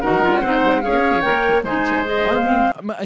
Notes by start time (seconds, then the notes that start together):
0.00 D#4 F#4 A#4 F#5
0.22 F4
0.34 C#4
0.40 C4 D#4 C5
0.81 C#4 G#4 C#5 F5
1.20 A#3 A#4 G5
1.62 G#3 D#4 C5 G#5
2.05 G#4 D#5
2.34 F5
2.42 C4